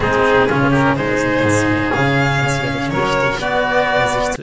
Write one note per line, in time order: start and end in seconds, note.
0.00 0.48 G#3
0.00 0.48 C4
0.00 0.48 D#4
0.00 0.72 G#4
0.48 0.97 C#3
0.48 0.96 C#4
0.48 0.70 F4
0.70 0.94 G4
0.70 0.96 A#4
0.96 1.43 G#3
0.96 1.92 D#4
0.96 2.91 G#4
0.96 1.93 C5
1.43 1.91 G#2
1.92 2.90 C#3
1.92 3.37 C#4
1.92 2.89 F5
2.89 3.38 F#3
2.89 3.40 A#4
2.89 3.37 C#5
3.38 4.35 B3
3.38 4.36 F#4
3.38 4.36 D5